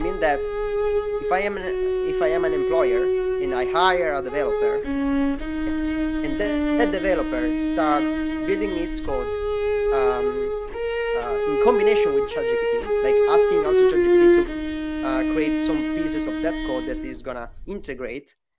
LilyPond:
\new Staff \with { instrumentName = "viola" } { \time 4/4 \tempo 4 = 112 gis'2. fis'4~ | fis'1 | gis'4 cis'4 dis'2 | d'4 dis'2.~ |
dis'4 gis'2. | ais'4 gis'2 ais'4 | gis'4. fis'8 f'4 dis'4~ | dis'1 | }